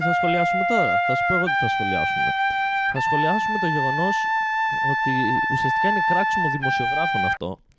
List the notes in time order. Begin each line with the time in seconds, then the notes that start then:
0.00 F5
1.46 G5
2.95 A5
6.62 G5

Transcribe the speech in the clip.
θα σχολιάσουμε τώρα; Θα σου πω εγώ τι θα σχολιάσουμε. Θα σχολιάσουμε το γεγονός ότι ουσιαστικά είναι κράξιμο δημοσιογράφων αυτό,